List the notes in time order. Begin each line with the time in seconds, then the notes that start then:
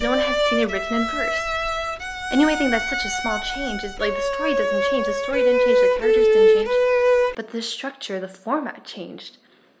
0.00 D5
0.68 E5
1.99 F#5
3.99 C#5
5.32 B4
6.02 A4
6.65 B4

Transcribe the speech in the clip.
no one had seen it written in verse. And you might think that's such a small change. It's like the story doesn't change, the story didn't change, the characters didn't change, but the structure, the format changed.